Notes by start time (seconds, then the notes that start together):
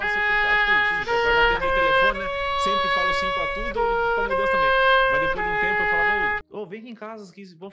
0.00 G#4
1.06 A#4
1.60 C5
2.13 C#5
3.75 A#4
4.29 C5
5.36 G#4